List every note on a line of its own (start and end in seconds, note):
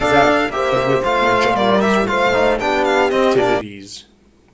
0.00 0.49 D4
0.00 0.50 A4
0.00 0.48 D5
0.00 0.51 F5
0.49 1.00 A#3
0.49 1.04 G4
0.49 1.55 C5
0.49 1.03 E5
1.03 1.54 A3
1.03 1.81 F4
1.03 1.55 F5
1.54 2.06 G3
1.54 2.07 A#4
1.54 1.80 D5
1.80 2.07 G4
1.80 2.06 E5
2.06 2.60 A3
2.06 2.33 F4
2.06 2.60 C5
2.06 2.58 F5
2.33 2.59 D#4
2.59 3.11 B3
2.59 3.11 D4
2.59 3.61 G4
2.59 2.84 G5
2.84 3.10 F5
3.10 3.36 C4
3.10 3.35 D#5
3.36 3.61 A#3
3.36 3.61 D4
3.36 3.61 D5